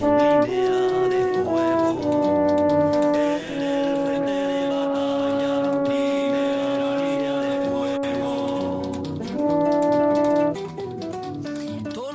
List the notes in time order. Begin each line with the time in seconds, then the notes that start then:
0.01 D4
0.48 F#4
1.46 E4
1.96 D4
3.47 C#4
9.32 D4